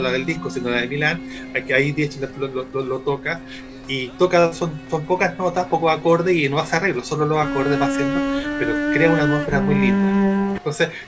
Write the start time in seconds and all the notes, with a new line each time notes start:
0.00 C4
7.41 C#4
8.42 D4
9.50 G3